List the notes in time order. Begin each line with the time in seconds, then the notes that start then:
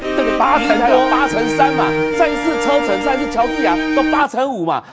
0.00 C4 D#4 G4 D#5
0.43 A#3 D4 A#4 F5
0.84 D#4 G5
1.30 D#3
2.11 A#3 D4 F5
3.38 D#4 G5